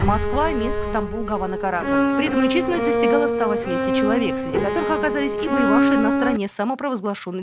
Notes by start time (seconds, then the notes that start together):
0.00 G#3
1.81 C#4
2.28 C4
2.74 A#3
3.64 C4
4.56 G#3
5.45 C#4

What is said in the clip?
Москва, Минск, Стамбул, Гавана, Каракас. При этом ее численность достигала 180 человек, среди которых оказались и воевавшие на стороне самопровозглашенной